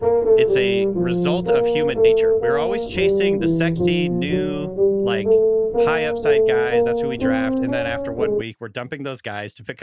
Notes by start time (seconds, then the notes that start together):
0.01 A#3
0.24 A3
0.48 G3
0.94 F3
1.46 A#3
1.95 A3
2.41 A#3
2.95 G3
3.39 E3
3.78 F3
4.30 F#3
4.76 G3
5.24 A3
5.74 A#3
6.22 A3
6.69 A#3
7.21 C4
7.67 C#4
8.18 G#3